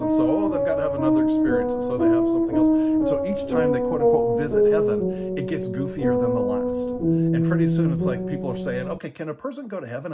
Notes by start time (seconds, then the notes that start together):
0.00 D#4
0.49 C#4
0.97 D#4
1.48 B3
1.99 E4
2.52 D#4
3.00 C#4
3.51 B3
3.99 A#3
4.50 G#3
4.98 F#3
6.00 B3
7.00 E3
7.99 F#3